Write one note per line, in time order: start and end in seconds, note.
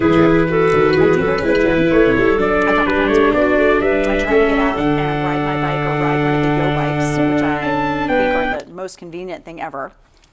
0.00 0.71 E3
0.00 0.46 E4
0.00 0.48 G#4
0.00 1.91 B4
0.48 1.43 F#4
0.48 0.94 A4
0.72 0.95 D#3
0.94 1.19 E3
0.94 1.18 G#4
1.19 1.41 F#3
1.19 1.43 A4
1.41 1.65 G#3
1.41 2.37 E4
1.41 2.16 B4
1.65 1.88 E3
1.91 2.15 A3
1.91 2.38 C#5
2.16 2.37 G3
2.16 2.87 A4
2.37 2.85 F#3
2.37 4.27 D4
2.37 2.86 D5
2.86 3.09 G3
2.86 3.35 G4
2.86 3.07 B4
3.07 3.32 A3
3.07 3.31 C#5
3.33 3.57 B3
3.33 3.81 F#4
3.33 3.81 D5
3.57 3.80 A3
3.80 4.28 G3
3.80 4.29 B4
3.80 4.76 E5
4.27 4.76 A3
4.27 4.75 C#4
4.27 8.08 A4
4.75 7.15 D3
4.75 8.56 D4
4.75 7.61 F#5
7.16 7.62 D4
7.61 8.08 C#4
7.61 8.08 A5
8.08 8.56 B3
8.08 8.56 B4
8.08 8.56 G5